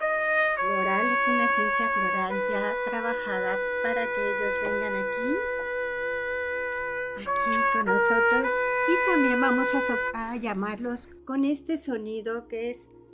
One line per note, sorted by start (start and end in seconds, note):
0.00 0.56 D#5
0.56 2.29 C#5
2.29 7.24 B4
7.26 7.84 C#5
7.87 8.43 A#4
8.43 10.18 B4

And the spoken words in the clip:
floral, es una esencia floral ya trabajada para que ellos vengan aquí, aquí con nosotros. Y también vamos a, llamarlos con este sonido que es,